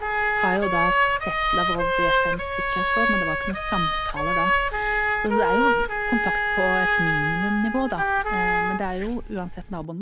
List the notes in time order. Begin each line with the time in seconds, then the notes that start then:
0.00 G#4
0.61 C#5
1.20 D#5
1.78 C5
2.37 C#5
3.53 D#5
4.15 C#5
4.71 G#4
5.29 A#4
5.88 G#4
7.97 G4
8.24 G#4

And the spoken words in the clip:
har jo da sett Lavrov i FNs sikkerhetsråd, men det var ikke noen samtaler da. Så det er jo kontakt på et minimumnivå, da. Eh, men det er jo uansett naboen